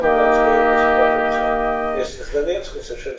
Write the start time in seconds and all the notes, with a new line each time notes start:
0.00 D#3 A#3 G4 D#5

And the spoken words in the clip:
Луганская область справится вместе с Донецкой совершенно